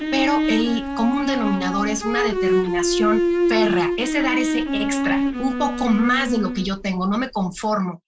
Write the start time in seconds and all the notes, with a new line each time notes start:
0.00 D#4
0.65 C#4
2.00 G#4
2.32 F#4
2.66 F4
4.00 D#4
4.65 C#4
5.33 B3